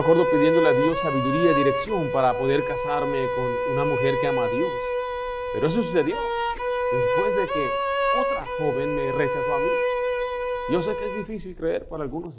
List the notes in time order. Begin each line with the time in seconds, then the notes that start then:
0.00 B4
0.92 C#5
1.88 B4
6.09 A#4
6.58 B4
7.47 C#5
8.45 B4